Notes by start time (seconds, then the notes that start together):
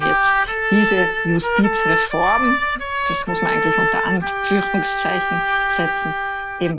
0.00 G4
0.46 A4
1.42 A#4
1.62 A4
2.09 D5
2.79 C#5
3.27 A4
4.20 G4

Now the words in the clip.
jetzt diese Justizreform, das muss man eigentlich unter Anführungszeichen setzen, eben